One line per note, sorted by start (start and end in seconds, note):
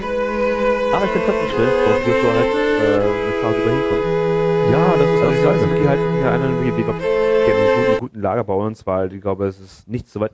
0.00 0.99 G#3
0.00 7.99 E4
0.00 1.00 B4
0.00 1.50 B4
0.99 1.49 A3
0.99 3.00 C5
1.50 2.01 B3
1.50 2.00 G#4
2.01 2.51 C4
2.01 3.00 A4
2.51 3.01 D4
3.00 4.01 E4
3.00 7.00 G#4
3.00 6.99 B4
4.03 7.02 E3
6.99 7.51 A3
6.99 7.99 A4
6.99 7.99 C5
7.51 7.99 C4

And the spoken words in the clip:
Aber ich finde trotzdem schön, dass bei uns Gütersloh halt über, mit Fahrrad über hinkommt. Ja, das ist Also das Geile. wirklich halt wirklich einer, ich glaube, an einem guten, guten Lager bei uns, weil ich glaube, es ist nicht so weit